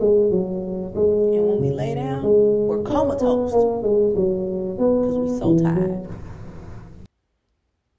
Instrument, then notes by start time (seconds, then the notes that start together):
tuba
0.00 G#3
0.30 F#3
0.95 G#3
1.59 C#3
2.22 G#3
2.89 C#4
3.20 B3
3.51 A#3
3.82 G#3
4.16 F#3
4.78 B3
5.44 E3
5.74 F#3